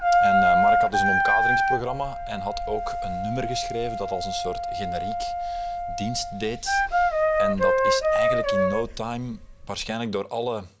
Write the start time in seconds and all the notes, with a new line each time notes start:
0.00 F5
0.91 G5
1.78 F5
6.65 G5
6.90 F5
7.11 D#5
7.59 C5
8.01 D#5
8.43 C#5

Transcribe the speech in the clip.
En Mark had dus een omkateringsprogramma en had ook een nummer geschreven dat als een soort generiek dienst deed. En dat is eigenlijk in no time, waarschijnlijk door alle